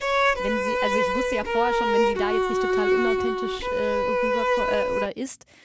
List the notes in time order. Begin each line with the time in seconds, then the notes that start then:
0.00 C#5
0.35 B4
1.45 A#4
2.15 F#4
3.61 B4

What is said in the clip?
wenn sie, also ich wusste ja vorher schon, wenn sie da jetzt nicht total unauthentisch äh, rüber äh, oder ist,